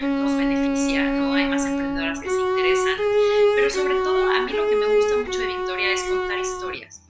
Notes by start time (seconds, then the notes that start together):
0.00 C#4
2.25 F#4
2.97 G#4
3.73 F#4
4.51 G#4
5.26 F#4